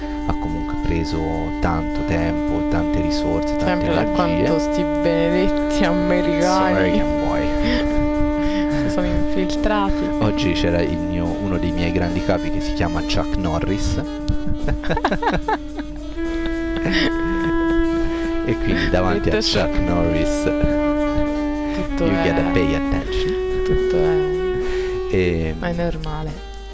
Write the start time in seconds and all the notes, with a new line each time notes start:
0.00 D4
16.14 E4
19.60 D4
21.88 C#4
23.05 F#4